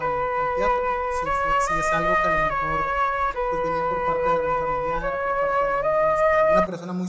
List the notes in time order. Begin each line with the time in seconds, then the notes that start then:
0.00 B4
1.25 C#5
1.67 D#5
2.49 C#5
3.34 B4
5.01 C#5
5.82 D#5